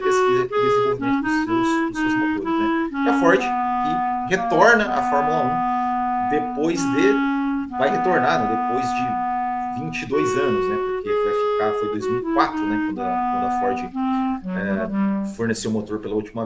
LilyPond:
\new Staff \with { instrumentName = "clarinet" } { \time 4/4 \tempo 4 = 125 fis'4 gis'4 cis'8 dis'8 e'4 | dis'4 e'4 cis'4 b4~ | b4 ais4 b2~ | b2 cis'2 |
b1~ | b4 fis'2 gis'4~ | gis'4 fis'8 e'8 dis'4 b4~ | b4 c'4 fis8 g16 a16 g4 | }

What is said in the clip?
pesquisa e desenvolvimento dos seus, dos seus motores. Né? E a Ford, que retorna à Fórmula 1 depois de. Vai retornar, né, depois de 22 anos, né? Porque vai ficar, foi 2004, né? Quando a, quando a Ford é, forneceu o motor pela última